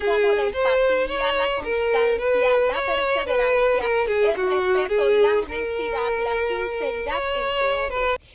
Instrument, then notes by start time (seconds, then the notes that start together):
violin
0.00 G#4
0.53 C5
1.07 C#5
1.64 A#4
2.18 B4
2.72 C#5
3.26 B4
3.81 A#4
4.07 G#4
4.36 F#4
4.88 G#4
5.48 A#4
7.09 C#5
7.90 B4